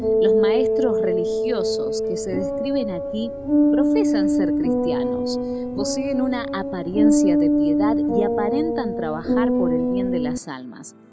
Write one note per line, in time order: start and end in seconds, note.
0.00 2.31 A3
2.32 3.47 C#4
3.47 4.62 D4
4.63 5.76 B3
5.76 6.92 C#4
6.94 8.08 D4
8.08 9.24 A#3
9.27 10.37 B3